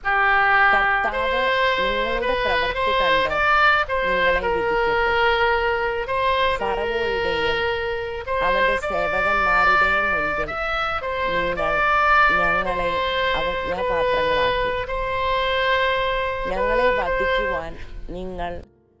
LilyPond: \new Staff \with { instrumentName = "oboe" } { \time 4/4 \tempo 4 = 109 g'2 c''2 | b'4 c''4 d''4 c''4 | ais'2. c''4 | ais'2. c''4 |
d''2. e''4 | c''4 d''2 c''4~ | c''4 b'2 c''4~ | c''2 b'4 c''4 | }